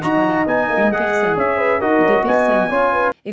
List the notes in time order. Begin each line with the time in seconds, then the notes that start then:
0.00 D#4 F#4 D#5 A#5
0.46 B3 D#4 G#5
0.69 A#3
0.90 G#3 G#4 F#5
1.35 C#4 C#5 E5
1.57 B4
1.79 D#4 F#4 A#4 D#5
2.01 C#4
2.25 B3 D#5 G#5
2.69 C#4 F4 C#5
2.92 B4